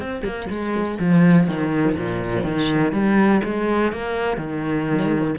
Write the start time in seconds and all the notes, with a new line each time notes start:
0.00 C4
0.24 A#3
0.49 G#3
0.99 F3
1.47 D#3
1.96 A#2
2.43 D#3
2.92 G3
3.44 G#3
3.92 A#3
4.37 D#3